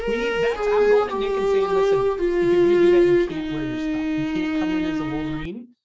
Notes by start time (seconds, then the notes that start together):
0.00 A#4
0.55 G#4
1.09 G4
2.19 F4
3.29 D#4